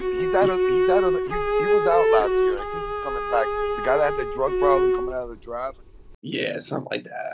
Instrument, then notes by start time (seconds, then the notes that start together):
viola
0.00 F#4
1.30 G#4
1.91 A4
2.23 F#4
2.58 G#4
4.47 F#4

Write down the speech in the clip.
He's out of he's out of the he's he was out last year. I think he's coming back. The guy that had the drug problem coming out of the draft. Yeah, something like that.